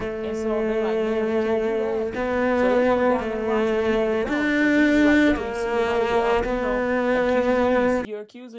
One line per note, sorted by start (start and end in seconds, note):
0.00 2.13 A3
2.14 3.19 B3
3.19 4.27 A3
4.28 5.35 D4
5.36 6.43 A#3
6.44 8.05 B3